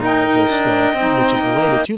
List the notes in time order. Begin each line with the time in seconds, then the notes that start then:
0.00 D#4 A#4 D#5 G5
0.49 D4
0.93 C4 D#4
1.39 A#3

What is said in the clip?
all this, though, which is related to